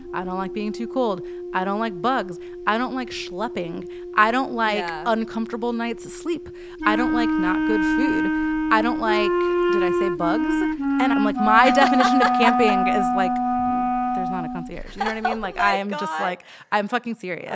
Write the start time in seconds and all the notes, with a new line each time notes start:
0.00 F4
6.79 D#4
9.04 F4
10.17 D#4
10.77 C#4
11.33 B3